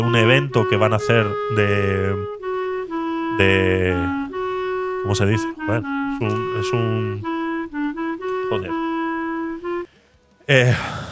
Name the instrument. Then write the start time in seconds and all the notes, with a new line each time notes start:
clarinet
0.00 F4
0.49 F#4
0.95 G#4
2.39 F#4
2.87 E4
3.84 C#4
4.29 F#4
5.29 E4
5.56 D#4
5.80 C#4
6.21 F#4
7.21 E4
7.69 D4
7.93 E4
8.18 F#4
8.64 E4
9.60 F4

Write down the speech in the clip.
un evento que van a hacer de de ¿cómo se dice? Joder, es un, es un Eh,